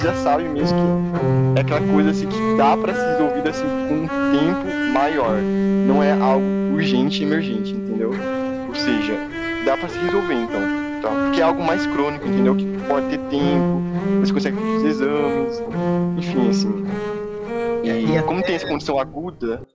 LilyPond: \new Staff \with { instrumentName = "double bass" } { \time 4/4 \tempo 4 = 103 c'4 f4 c4 g4 | a4 b4 c'4 cis'4 | d'4 g2.~ | g2 c'4 d'4 |
e'4 f'4 d'4 cis'4 | d'4 g4 c'4 f4 | g4 a4 ais4 f4 | g4 gis4 ais4 dis4 | }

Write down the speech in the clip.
já sabem mesmo que é aquela coisa assim que dá para ser resolvida assim com um tempo maior. Não é algo urgente, emergente, entendeu? Ou seja, dá para se resolver, então, tá? Porque é algo mais crônico, entendeu? Que pode ter tempo, você consegue pedir os exames, enfim, assim. E, é, e como tem essa condição aguda,